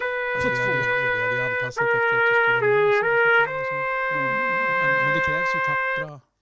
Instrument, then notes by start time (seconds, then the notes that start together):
trumpet
0.00 B4
1.76 A#4
2.61 G#4
3.02 A#4
3.46 C5